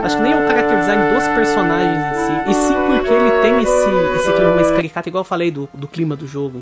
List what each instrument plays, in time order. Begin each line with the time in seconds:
0.00 bassoon D3, clarinet D4, oboe A4, flute F#5
2.13 clarinet E4
2.44 bassoon D4, clarinet F#4
2.74 oboe B4
3.02 bassoon A#3, oboe C#5, flute E5
3.63 bassoon B3, oboe B4, flute D5
3.93 flute C#5
4.23 bassoon E3, clarinet G4, flute D5
4.54 clarinet E4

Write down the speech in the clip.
Acho que nem é o character design dos personagens em si, e sim porque ele tem esse, esse clima mais caricato, igual eu falei do, do clima do jogo em